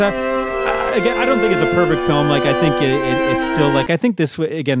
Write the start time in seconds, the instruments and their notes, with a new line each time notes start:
0.00 cello C4, viola G4, violin C5 E5
0.47 cello A#3
0.93 cello A3, viola F4, violin F5
1.89 cello B3, violin D5 G5
2.90 cello C4, viola E4, violin C5
3.40 violin A#4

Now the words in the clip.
uh I, again, I don't think it's a perfect film. Like, I think it, it, it's still like I think this wa- again.